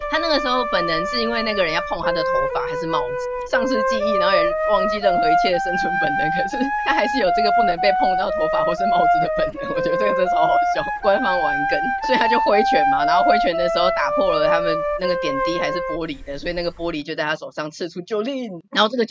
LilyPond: \new Staff \with { instrumentName = "flute" } { \time 4/4 \tempo 4 = 120 d''1 | c''4 b'2 c''4 | d''4 dis''4 f''4 g''4~ | g''4 gis''4. f''4 fis''8~ |
fis''8 dis''4 f''4 dis''8 cis''8 c''8~ | c''8 f''4 gis''8 g''2 | a''4 g''4 f''4 e''4 | d''2 c''2 | }